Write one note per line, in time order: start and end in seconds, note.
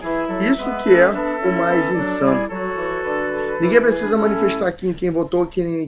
0.00 0.27 E3
0.00 0.57 E4
0.00 0.28 G#4
0.00 1.93 E5
0.27 0.55 F#3
0.27 0.55 A4
0.57 0.84 G#3
0.57 0.85 B3
0.57 1.12 B4
0.84 1.11 A3
0.84 1.10 C#4
1.10 1.39 B3
1.10 1.38 D4
1.10 2.25 A4
1.39 1.67 C#4
1.39 1.66 E4
1.66 1.94 B3
1.66 1.93 C#4
1.93 2.19 F#3
1.93 2.22 D4
1.93 2.48 D5
2.19 2.47 G3
2.19 2.50 E4
2.19 2.48 G#4
2.48 2.75 F#3
2.48 3.59 F#4
2.48 3.86 A4
2.48 3.03 C#5
2.75 3.02 E3
3.03 3.59 D3
3.03 4.13 B4
3.59 4.12 E3
3.59 4.00 E4
3.89 4.15 G#4
4.00 4.13 D4
4.12 4.67 A2
4.12 4.68 C#4
4.12 4.70 E4
4.12 4.68 A4